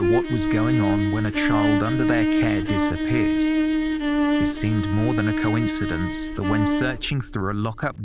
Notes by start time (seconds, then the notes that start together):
0.00 F4
0.23 D#4
1.34 D4
1.83 D#4
2.66 D4
2.93 D#4
3.99 D4
4.55 D#4
6.41 D4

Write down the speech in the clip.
what was going on when a child under their care disappears, it seemed more than a coincidence that when searching through a lock up